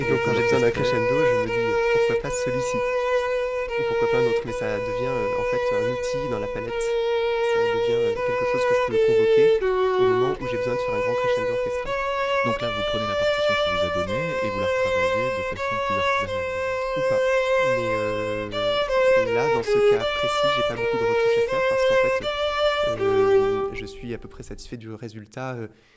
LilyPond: \new Staff \with { instrumentName = "violin" } { \time 4/4 \tempo 4 = 81 ais'4 b'4 ais'4 b'4~ | b'4 ais'4 b'2~ | b'4 ais'2 b'4 | a'4 fis'4 b'2 |
cis''4 d''2 c''4~ | c''4 cis''4 c''2~ | c''4 d''8 c''8 ais'8 gis'8 d''4 | ais'4 c''4 d''4 g'4 | }